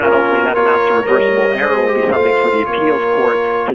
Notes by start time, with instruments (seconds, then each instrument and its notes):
0.00 tuba A#3, trombone C#4, horn F4, trumpet A#4
0.53 trombone F4, horn A#4, trumpet C#5
1.02 tuba G3, trombone A#4, horn C#5, trumpet D#5
1.58 tuba G#3, trombone G#4, horn C5
1.87 trombone G4
2.12 tuba A3, trombone F4, trumpet F5
2.65 tuba A#3, horn A#4, trumpet C#5